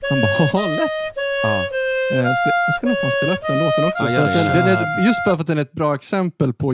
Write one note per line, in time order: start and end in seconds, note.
0.02 0.55 C#5
0.55 1.11 D#5
1.16 1.71 C#5
1.71 2.23 C5
2.23 2.79 F5
2.84 3.41 C#5
3.41 3.94 D#5
3.94 5.35 F5